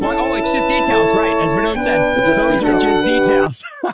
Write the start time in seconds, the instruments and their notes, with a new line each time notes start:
0.00 tuba C#4, horn E4, flute A4, oboe A5
0.42 flute B4
0.88 tuba A3, flute C#5
1.74 tuba B3, horn D4, flute B4, oboe G5
2.16 tuba C#4, horn E4
2.59 tuba D4, horn F#4, flute A4, oboe F#5
3.01 horn G4, flute B4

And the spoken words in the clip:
Why? Oh, it's just details, right? As Vinod said, those details. are just details.